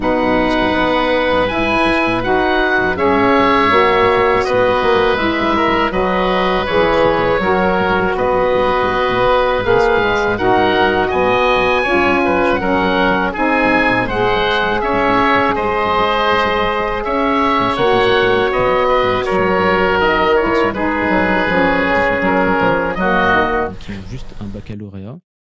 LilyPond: <<
  \new Staff \with { instrumentName = "oboe" } { \time 4/4 \tempo 4 = 81 fis''2 gis''4 fis''4 | e''2 dis''4 e''4 | dis''4 cis''2 dis''4~ | dis''4 f''4 fis''4 gis''4~ |
gis''4 fis''4 gis''4 fis''4 | e''4 dis''2 e''4 | fis''4 dis''4 cis''4 dis''8 cis''8 | b'2 ais'4 dis''4 | }
  \new Staff \with { instrumentName = "oboe" } { \time 4/4 b'1 | cis''2 b'4. ais'8 | b'2 ais'4 b'4~ | b'2 ais'4 dis''4 |
cis''8 b'8 ais'4 gis'4 c''4 | cis''4 c''2 cis''4~ | cis''4. b'8 ais'2 | gis'2. fis'4 | }
  \new Staff \with { instrumentName = "saxophone" } { \time 4/4 dis'2 e'4 fis'4 | gis'4 fis'2 e'4 | fis'4 gis'4 fis'2~ | fis'4 gis'4 fis'2 |
f'4 cis'4 dis'4 gis'4~ | gis'1 | fis'2.~ fis'8 e'8 | dis'4 cis'2 ais4 | }
  \new Staff \with { instrumentName = "bassoon" } { \time 4/4 b,4 b4 e'4 dis'4 | cis'4 ais4 b8 ais8 gis4 | fis4 e4 fis4 b4~ | b4 ais8 gis8 dis'4 b4 |
cis'4 fis4 c'4 gis4 | cis'4 gis2 cis'4 | ais4 b4 fis4 dis4 | gis8 fis8 f8 cis8 fis8 f8 fis8 dis8 | }
>>